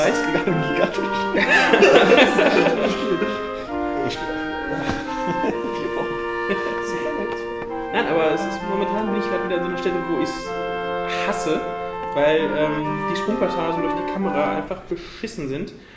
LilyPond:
<<
  \new Staff \with { instrumentName = "flute" } { \time 4/4 \tempo 4 = 131 f''2 ais''4 a''4 | f''4 g''4 dis''2 | f''4 g''2 a''4 | ais''1~ |
ais''8. g''2 a''4 g''16~ | g''2~ g''8. f''4~ f''16~ | f''2 a''4 ais''4~ | ais''4 a''2 g''4 | }
  \new Staff \with { instrumentName = "oboe" } { \time 4/4 ais'4 c''4 ais'4 c''4 | d''2 c''2 | ais'2. c''4 | d''1~ |
d''8. c''2. d''16~ | d''8. c''2.~ c''16~ | c''2. ais'8 c''8 | d''4 dis''4 d''8 c''8 b'4 | }
  \new Staff \with { instrumentName = "clarinet" } { \time 4/4 d'4 c'8 f'8 g'4 c'4 | ais'4 d'4 g'4 gis'4 | f'4 dis'2. | f'1~ |
f'8. e'8 d'8 e'4 f'4~ f'16~ | f'4.~ f'16 e'4 a'4~ a'16~ | a'2. d'4 | g'2 fis'4 d'4 | }
  \new Staff \with { instrumentName = "bassoon" } { \time 4/4 ais4 a4 g4 f4 | ais4 b4 c'2 | d'4 dis'4 cis'4 c'4 | ais1~ |
ais4.~ ais16 a8 g8 f4 ais16~ | ais8. c'2 f4~ f16~ | f2. g8 a8 | g4 c'4 d'4 g4 | }
>>